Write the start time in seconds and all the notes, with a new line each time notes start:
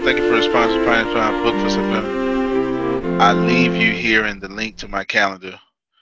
0.00 D4 F4 A4
0.50 C4 E4
0.99 A#3 D4 A#4
1.52 G3
2.01 C4 G4
2.52 C3 E4
2.78 A#3
3.00 F3 A3 C4 F4